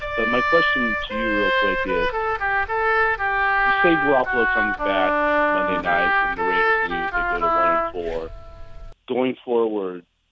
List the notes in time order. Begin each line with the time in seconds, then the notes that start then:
0.00 D5
1.09 C5
1.87 B4
2.12 A4
2.39 G4
2.68 A4
3.18 G4
4.24 F#4
4.78 D4
5.83 G4
6.37 A4
6.89 G4
7.11 F4
7.40 E4